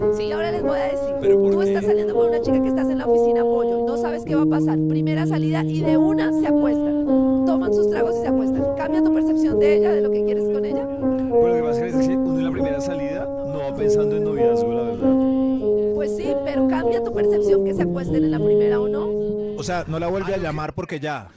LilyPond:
\new Staff \with { instrumentName = "tuba" } { \time 4/4 \tempo 4 = 98 gis4 cis'4 g4 gis8 ais8 | c'4 ais2 dis4~ | dis4. dis'4 d'4 c'8~ | c'8 gis8 ais8 c'8 cis'8 dis'4 gis8~ |
gis4. cis'8 c'8 ais4 c'8~ | c'8 cis'2 gis4 ais8~ | ais8 c'4 gis4 cis'8 c'8 ais8 | gis8 g8 f8 dis8 gis2 | }